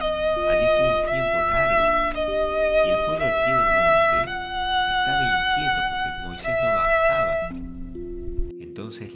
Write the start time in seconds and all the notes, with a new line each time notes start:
0.00 D#5
1.07 E5
2.14 D#5
3.19 E5
4.26 F#5
6.44 E5